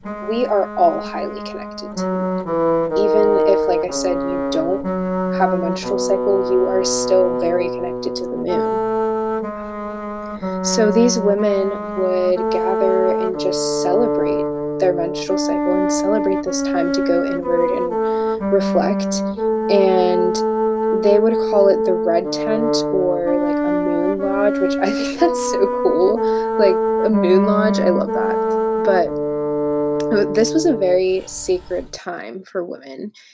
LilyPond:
\new Staff \with { instrumentName = "bassoon" } { \time 4/4 \tempo 4 = 62 gis2 fis8 e8 dis4 | cis4 fis4 b,2~ | b,8. a4 gis4 fis4 gis16~ | gis8. a4 d2 d'16~ |
d'4 cis'4 b8 a8 g4 | a2. d4 | d'4 cis'4 b4 a4 | g4 a4 d2 | }